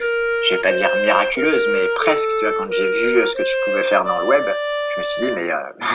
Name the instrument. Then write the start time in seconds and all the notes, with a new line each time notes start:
clarinet
0.00 A#4
0.67 C5
1.35 A#4
1.99 A4
2.68 A#4
3.35 C5
4.04 D5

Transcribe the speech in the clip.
je vais pas dire miraculeuses, mais presque. Tu vois, quand j'ai vu ce que tu pouvais faire dans le web, je me suis dit, mais euh,